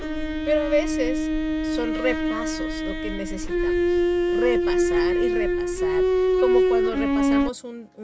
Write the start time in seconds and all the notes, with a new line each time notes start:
0.00 D#4
3.48 F4
5.76 F#4
6.93 C#4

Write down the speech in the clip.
pero a veces son repasos lo que necesitamos repasar y repasar, como cuando repasamos un,